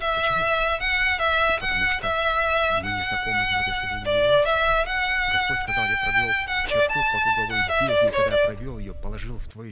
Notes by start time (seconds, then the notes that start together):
0.00 E5
0.80 F#5
1.19 E5
1.60 F#5
2.02 E5
2.83 F#5
4.05 D5
4.45 E5
4.85 F#5
5.67 G5
6.46 F#5
6.70 D5
6.89 A5
7.49 F#5
7.69 E5
7.88 D5
8.13 C#5
8.31 D5